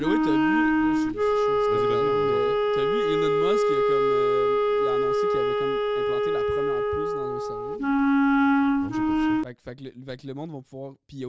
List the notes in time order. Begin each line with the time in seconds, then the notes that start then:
0.00 D#4
1.13 G#4
7.79 C#4
8.89 D#4